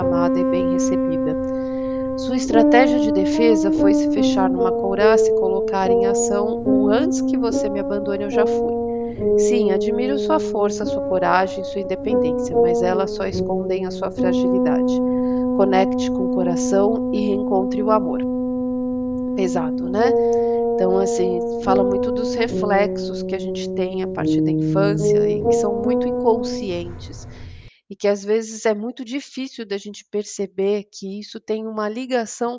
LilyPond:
\new Staff \with { instrumentName = "tuba" } { \time 4/4 \tempo 4 = 72 c'2. d'4 | dis'8 d'8 c'8 ais8 a4 ais4 | c'4 cis'4 ais4 gis4~ | gis4 cis'4. b8 ais8 gis8 |
fis4 b2.~ | b1 | ais2 b4 fis4~ | fis4 dis4 gis8 ais8 b4 | }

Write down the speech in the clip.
amada e bem recebida. Sua estratégia de defesa foi se fechar numa couraça e colocar em ação o 'antes que você me abandone eu já fui'. Sim, admiro sua força, sua coragem, sua independência, mas elas só escondem a sua fragilidade. Conecte com o coração e reencontre o amor". Pesado, né. Então, assim, fala muito dos reflexos que a gente tem a partir da infância e que são muito inconscientes, e que às vezes é muito difícil da gente perceber que isso tem uma ligação